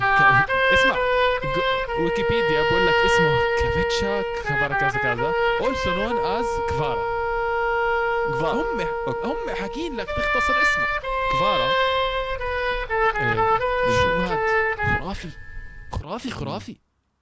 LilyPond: \new Staff \with { instrumentName = "oboe" } { \time 4/4 \tempo 4 = 128 g'4 c''4 b'4 c''4 | ais'1~ | ais'4. gis'8 g'8 gis'8 ais'4 | c''4 ais'2.~ |
ais'1~ | ais'4. d''2 c''8~ | c''2~ c''8 b'4 a'8 | gis'8 a'8 b'4. a'4 gis'8 | }